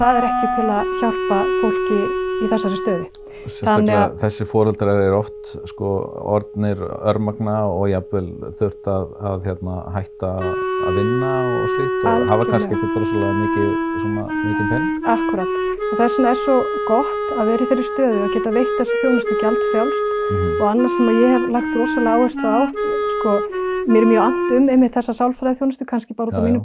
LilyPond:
\new Staff \with { instrumentName = "clarinet" } { \time 4/4 \tempo 4 = 78 b4 fis'2. | gis'1~ | gis'1~ | gis'4. fis'2~ fis'8~ |
fis'8 e'2 dis'4 e'8 | fis'8 gis'2. fis'8 | gis'8 ais'8 gis'2 f'4 | dis'4 cis'8 gis'4 fis'8 f'4 | }